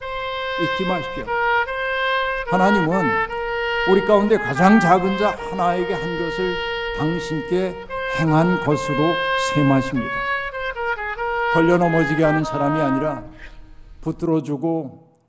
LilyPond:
\new Staff \with { instrumentName = "oboe" } { \time 4/4 \tempo 4 = 145 c''2. ais'4 | c''2 ais'4 a'4 | ais'2~ ais'8 gis'8 g'4 | c''4 ais'2.~ |
ais'2. c''4 | ais'4 c''2. | cis''4. c''8 ais'8 gis'8 ais'4~ | ais'8 gis'4 g'8 dis'2 | }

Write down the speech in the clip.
잊지 마십시오. 하나님은 우리 가운데 가장 작은 자 하나에게 한 것을 당신께 행한 것으로 셈하십니다. 걸려 넘어지게 하는 사람이 아니라 붙들어주고